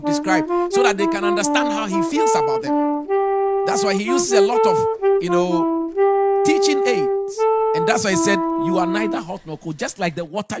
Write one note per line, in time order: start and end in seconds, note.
0.00 0.23 D4
0.23 0.45 D#4
0.45 0.69 F4
0.70 0.94 G4
0.95 1.18 E4
1.18 1.40 F4
1.40 1.87 D4
1.88 2.11 E4
2.14 2.62 A4
2.62 3.05 D4
3.05 4.01 G4
4.03 4.27 F4
4.27 4.49 G4
4.49 4.97 A4
4.98 5.22 G4
5.23 5.46 F4
5.46 5.92 E4
5.92 7.34 G4
7.34 8.05 A4
8.07 9.26 E4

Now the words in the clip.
describe so that they can understand how he feels about them. That's why he uses a lot of, you know, teaching aids. And that's why I said, You are neither hot nor cold, just like the water